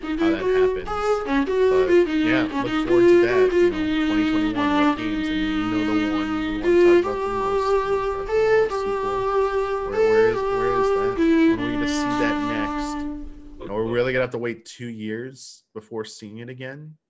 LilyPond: \new Staff \with { instrumentName = "viola" } { \time 4/4 \tempo 4 = 145 dis'8 e'8 fis'4 gis'4 cis'8 fis'8~ | fis'8 f'8 dis'4 cis'8 dis'8 f'4 | fis'8 f'8 dis'2 d'4 | dis'1 |
f'4 g'2. | a'4 g'2. | a'4 g'2 e'4 | d'1 | }